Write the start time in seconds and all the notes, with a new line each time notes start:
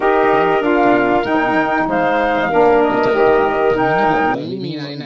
0.00 D#4 G4 A#4 D#5
0.60 D4 F4 F5
1.23 D#4 G5
1.87 G#3 C5 F5
2.49 A#3 D4 A#4
2.82 D#5
3.11 D#3 G4
3.73 D#4 G5